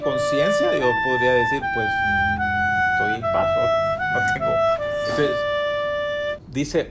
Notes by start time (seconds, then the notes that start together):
0.00 D5
0.80 A5
1.60 G5
2.37 F#5
3.21 E5
3.97 F#5
4.39 E5
4.78 D5